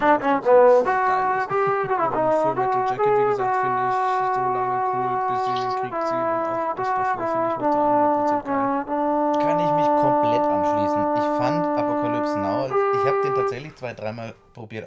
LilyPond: \new Staff \with { instrumentName = "trombone" } { \time 4/4 \tempo 4 = 142 d'8 cis'8 b4 fis'4. g'8~ | g'8 fis'16 e'16 dis'4 fis'4 gis'4 | fis'1~ | fis'2 e'2 |
fis'4 e'4 d'2 | cis'4 d'2.~ | d'1~ | d'2 g'2 | }